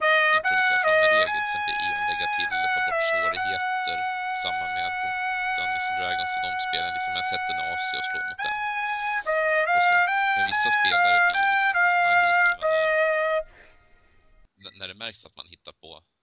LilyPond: \new Staff \with { instrumentName = "trumpet" } { \time 4/4 \tempo 4 = 143 dis''4 fis''4 dis''4 gis''4~ | gis''2 fis''4 e''4 | fis''1~ | fis''1~ |
fis''1 | gis''2 dis''4 f''4 | g''4 gis''4 f''4 g''4 | f''2 dis''2 | }